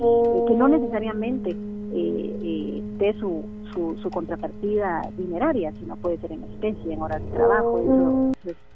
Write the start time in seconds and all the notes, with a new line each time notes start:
0.00 A#3
0.94 G#3
7.36 A#3
7.86 C4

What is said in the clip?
eh, que no necesariamente eh, eh, de su, su, su, contrapartida dineraria, sino puede ser en especie, en horas de trabajo, eso, eso